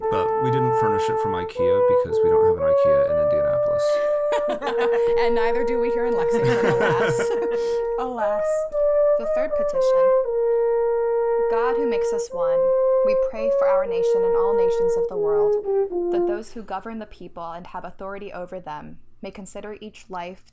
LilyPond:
\new Staff \with { instrumentName = "horn" } { \time 4/4 \tempo 4 = 117 a'2. b'4 | a'4 cis''4 d''2~ | d''4 ais'2.~ | ais'1 |
dis''4 d''4 dis''8 d''8 c''4 | ais'1 | c''2 cis''4 ais'4~ | ais'4. gis'4 g'8 f'4 | }